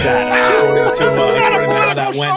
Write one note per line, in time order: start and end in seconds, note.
0.00 0.49 B3
0.00 0.97 D#4
0.00 1.89 B4
0.00 0.95 F#5
0.49 0.97 A3
0.96 1.89 G#3
0.96 1.89 E4
0.96 1.89 E5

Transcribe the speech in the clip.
that, uh, according to uh, according to how that Don't went.